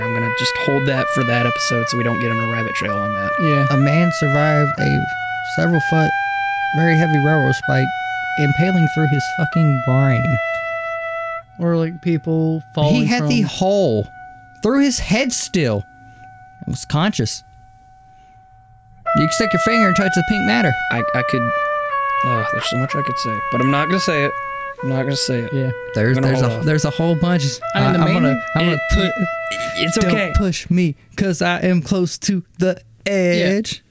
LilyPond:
\new Staff \with { instrumentName = "trumpet" } { \time 4/4 \tempo 4 = 63 b'4 d''4 cis''4 d''4 | e''4 fis''4 g''2 | fis''2 e''2 | fis''1~ |
fis''1 | e''4 fis''4 d''4 cis''8 d''16 e''16 | cis''2 b'2~ | b'4 e''2. | }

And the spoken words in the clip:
I'm going to just hold that for that episode so we don't get on a rabbit trail on that. yeah, a man survived a several foot, very heavy railroad spike impaling through his fucking brain. or like people falling. he had from, the hole through his head still and was conscious. You can stick your finger and touch the pink matter. I, I could, oh, there's so much I could say, but I'm not going to say it. I'm not going to say it. Yeah, There's I'm gonna there's a hold off. there's a whole bunch. I mean, the I'm gonna thing- I'm gonna It- put It's don't okay. push me because I am close to the edge.